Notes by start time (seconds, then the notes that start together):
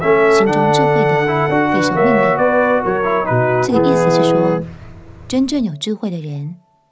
0.00 A3 C#4 A4 E5
0.45 D3 D4 F#5
1.27 E4
1.48 D4 F#4
1.72 B4
1.94 A#3 C#5 E5
2.37 B3 B4 D5
2.82 F#3 A#4 C#5
3.03 E4
3.24 B2 D#4 F#4 B4
3.71 E3 B3 E4 G#4